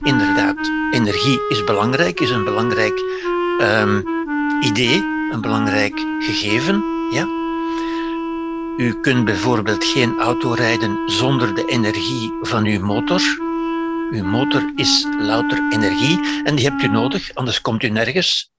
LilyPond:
\new Staff \with { instrumentName = "clarinet" } { \time 4/4 \tempo 4 = 112 d'4 dis'4 gis'2 | fis'2 f'4 fis'8 e'8 | d'4 dis'4 cis'4 dis'4 | e'1~ |
e'4 dis'4 e'2~ | e'1 | d'4 e'4. d'4 cis'8 | d'2. cis'4 | }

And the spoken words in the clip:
inderdaad, energie is belangrijk, is een belangrijk um, idee, een belangrijk gegeven. Ja? U kunt bijvoorbeeld geen auto rijden zonder de energie van uw motor. Uw motor is louter energie en die hebt u nodig, anders komt u nergens.